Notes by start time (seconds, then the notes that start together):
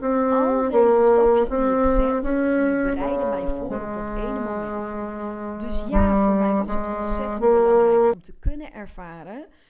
0.00 C4
0.71 A#3
1.49 C4
2.22 C#4
2.98 C#3
3.68 G#3
5.91 G3
6.67 G#3
7.40 A#3